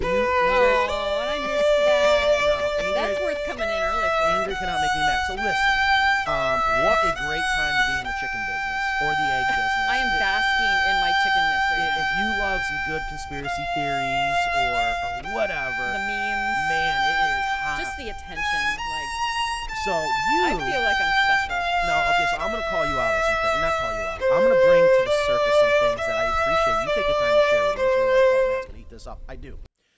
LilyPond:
\new Staff \with { instrumentName = "violin" } { \time 4/4 \tempo 4 = 67 b'4 d''2. | e''4 fis''4 g''4 e''4 | fis''4 g''2.~ | g''2. f''4~ |
f''4 g''2.~ | g''8 gis''8 ais''4 a''4 g''4 | f''4 e''2 c''4 | d''4 e''4 d''4 c''4 | }